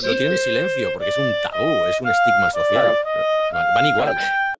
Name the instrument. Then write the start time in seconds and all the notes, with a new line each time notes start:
clarinet
0.02 C5
0.99 D5
1.51 D#5
2.03 F5
2.53 D5
3.04 D#5
3.52 F5
4.05 G5